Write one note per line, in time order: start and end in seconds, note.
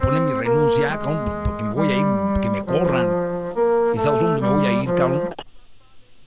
0.00 0.44 C4
0.44 0.88 A#3
0.88 1.75 G#3
1.75 2.63 G3
2.66 3.54 F3
3.55 3.95 A#3
3.95 4.39 A3
4.40 4.84 G3
4.85 5.29 F3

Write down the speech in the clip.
poner mi renuncia, cabrón, porque me voy a ir, que me corran. ¿Y sabes dónde me voy a ir, cabrón?